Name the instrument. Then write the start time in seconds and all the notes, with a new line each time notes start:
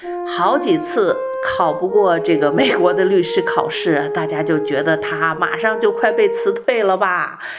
horn
0.02 F4
1.05 C5
1.88 A#4
2.13 G#4
3.19 A#4
3.71 G#4
5.32 A#4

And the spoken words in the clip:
好几次。考不过这个美国的律师考试，大家就觉得他马上就快被辞退了吧？